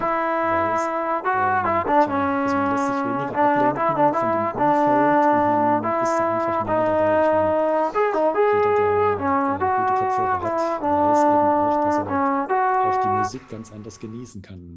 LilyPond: \new Staff \with { instrumentName = "trombone" } { \time 4/4 \tempo 4 = 144 e'2. fis'4 | e'8 d'8 cis'2. | d'4 e'8 d'8 e'4 d'4~ | d'2 e'2 |
dis'2. gis'8 dis'8 | gis'2 cis'4 fis'4~ | fis'4 e'4 d'2~ | d'4 cis'4 fis'2 | }